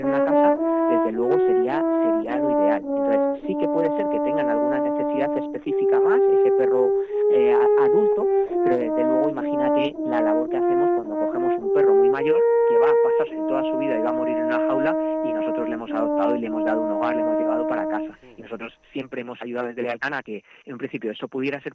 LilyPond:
\new Staff \with { instrumentName = "horn" } { \time 4/4 \tempo 4 = 106 cis'8 d'8 e'4 fis'4 e'4 | d'4 cis'4 d'2~ | d'2 g'2~ | g'8 gis'2 g'8 f'8 dis'8~ |
dis'8 d'4 dis'4 f'4 dis'8 | f'8 g'4 ais'2 dis'8~ | dis'1 | d'4 dis'2. | }